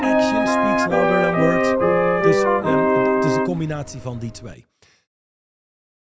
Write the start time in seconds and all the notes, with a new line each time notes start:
0.00 C4 D#4 D#5 G#5
0.46 F4
0.90 B3 G4 D5 G5
1.33 C4 C5 D#5
1.79 F3 G#4 D5
2.19 G3 G4
2.26 B4
2.44 F4
2.62 C4 D#4 G4 C5